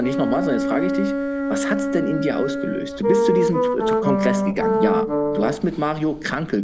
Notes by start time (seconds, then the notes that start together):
0.00 C#4
3.02 A#3
3.51 B3
3.78 A3
4.02 G3
4.57 A3
5.05 D3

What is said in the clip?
nicht nochmal, sondern jetzt frage ich dich, was hat's denn in dir ausgelöst? Du bist zu diesem Kongress gegangen, ja. Du hast mit Mario Krankel